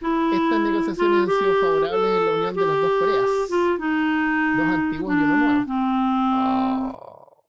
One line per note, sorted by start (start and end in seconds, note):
0.01 0.96 E4
0.96 1.26 F4
1.26 1.89 G4
1.89 2.52 A4
2.54 3.48 G4
3.48 3.78 F4
3.78 5.04 D#4
5.05 5.66 D4
5.66 6.92 C4